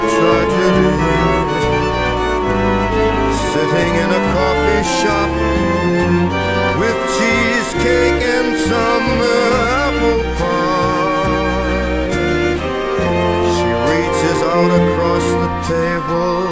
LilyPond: <<
  \new Staff \with { instrumentName = "violin" } { \time 4/4 \tempo 4 = 124 cis''4 d''4 e''4 fis''8 g''16 a''16 | g''8 fis''8 e''2 d''4~ | d''8 e''8 f''4 g''4 a''4~ | a''4 g''4 e''2 |
f''4 g''2 f''4~ | f''4 g''2.~ | g''4 f''4 dis''2 | d''4 c''2 ais'4 | }
  \new Staff \with { instrumentName = "violin" } { \time 4/4 a'2 b'8 cis''8 d''4~ | d''4 b'4 a'8 g'8 fis'4 | b'4 a'4 c''2~ | c''4 d''4 c''2 |
ais'2 c''2 | ais'1~ | ais'2 c''2 | ais'2 a'4 f'4 | }
  \new Staff \with { instrumentName = "viola" } { \time 4/4 e'4 fis'4 g'4 a'4 | d'2 cis'4 d'4~ | d'2 e'2 | f'4 g'2. |
f'4 dis'2. | d'4 dis'2.~ | dis'4 f'4 g'4 f'4~ | f'4 g'4 f'8 dis'8 d'4 | }
  \new Staff \with { instrumentName = "cello" } { \time 4/4 a4 fis4 e4 d4 | b8 a8 g4 a4 d4 | g4 d'4 c'8 ais8 a8 g8 | f4 b4 c'2 |
d'4 dis'4 c'4 gis4 | ais4 dis2. | dis'4 d'4 c'8 ais8 a4 | ais4 dis4 f4 ais,4 | }
>>